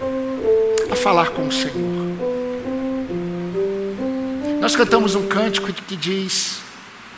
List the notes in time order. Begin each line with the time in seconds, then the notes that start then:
0.00 C4
0.43 A3
0.89 B3
1.35 C4
1.73 F3
2.19 B3
2.64 C4
3.08 F3
3.52 G3
3.98 C4
4.40 D4
4.87 G3